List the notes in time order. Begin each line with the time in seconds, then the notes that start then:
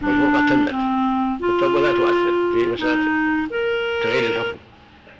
0.01 D4
0.69 C4
1.39 F4
2.77 D#4
3.49 A#4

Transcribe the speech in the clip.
والفرقة تمت. فالتوبة لا تؤثر في مسألة تغيير الحكم.